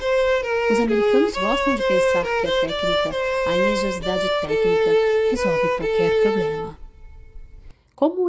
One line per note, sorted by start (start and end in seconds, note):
0.00 0.43 C5
0.43 0.87 A#4
0.88 1.32 G#4
1.33 1.78 C#5
1.78 2.23 C5
2.23 2.45 A#4
2.45 2.67 C5
2.68 3.10 D5
3.10 4.00 C5
4.02 4.47 D5
4.48 5.35 A4
5.35 5.80 B4
5.81 6.71 A4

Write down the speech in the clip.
Os americanos gostam de pensar que a técnica, a engenhosidade técnica, resolve qualquer problema. Como